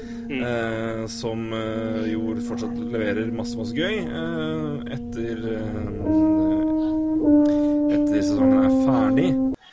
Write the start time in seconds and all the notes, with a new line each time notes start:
0.00 A#3
6.04 D#4
7.23 D4
8.36 C4